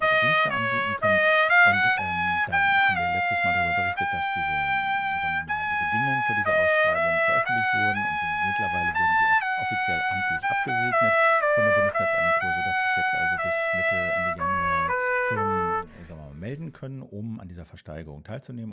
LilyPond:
\new Staff \with { instrumentName = "trumpet" } { \time 4/4 \tempo 4 = 121 dis''4 cis''4 dis''4 f''8 fis''8 | gis''4 g''4 f''2 | g''2. gis''4~ | gis''4 dis''4 e''4 fis''4 |
gis''2 a''4 fis''4~ | fis''4 g''8 fis''8 e''4 d''4 | e''4 fis''2 e''4~ | e''4 cis''4 b'4 a'4 | }